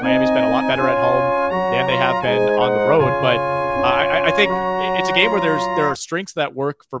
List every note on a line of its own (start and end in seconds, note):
0.00 0.76 C4
0.00 0.76 D#4
0.00 0.74 D#5
0.00 1.50 G#5
0.76 1.50 C#4
0.76 1.50 F4
0.76 2.24 C#5
1.50 2.25 F#3
1.50 1.87 F#4
1.50 2.22 A#5
1.89 2.25 F4
2.22 2.99 G#3
2.22 2.97 D#4
2.22 2.98 C5
2.22 2.59 G#5
2.60 2.97 F#5
2.97 3.73 C#3
2.97 4.46 F4
2.97 5.94 C#5
2.97 4.44 G#5
3.75 4.46 C#4
4.44 5.95 F#3
4.44 5.22 F#4
4.44 5.92 A#5
5.22 5.95 F4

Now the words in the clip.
Miami's been a lot better at home than they have been on the road. But uh, I, I, think it's a game where there's there are strengths that work for